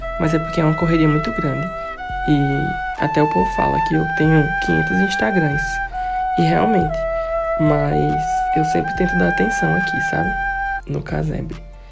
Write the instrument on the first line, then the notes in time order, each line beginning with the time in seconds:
flute
0.00 E5
1.97 F#5
2.96 A5
3.92 G5
5.91 F#5
6.89 E5
7.88 F#5
8.83 G5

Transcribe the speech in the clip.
Mas é porque é uma correria muito grande. E até o povo fala que eu tenho 500 Instagrams. E realmente, mas eu sempre tento dar atenção aqui, sabe? No Casebre.